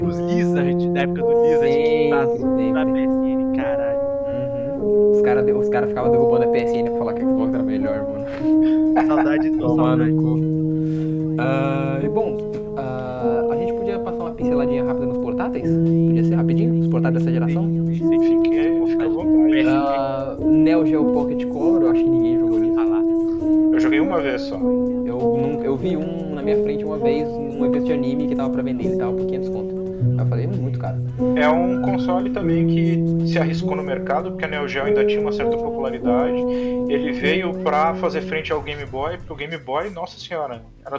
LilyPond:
\new Staff \with { instrumentName = "tuba" } { \time 4/4 \tempo 4 = 50 f4 ais4 c'4 cis'4 | gis4 ais4 c'8 cis'8 dis'4 | dis2 gis4 ais4 | b4 e2 e'4 |
dis'8 cis'8 dis'8 b8 e'4. dis'8 | cis'8 b8 ais8 fis8 gis8 ais8 b4 | fis4 b,4 b4 e4 | fis4 gis8 ais8 b4 fis4 | }